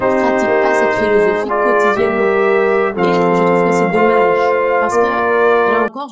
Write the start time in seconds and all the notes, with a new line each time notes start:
0.00 C4 D#4 G4 C5
0.46 A#3
0.96 G#3 G#4
1.48 F4 D5
1.95 G3 G4 A#4 E5
2.92 F3 C4 A4 F5
3.92 A3 F4 C5
4.91 A#3 A#4 D5